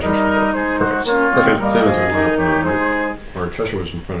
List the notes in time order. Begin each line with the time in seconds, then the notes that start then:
0.00 G3 D#4 A#4 D#5
0.52 G#3 G#4 C5
0.79 F#4
1.04 A#3 C#4 F4 C#5
1.29 G#3 C4
1.58 G3 A#3 A#4 D#5
1.86 F3 G#4
2.10 D#3 D#4
2.37 G4 C#5
2.63 G#3 G#4 C5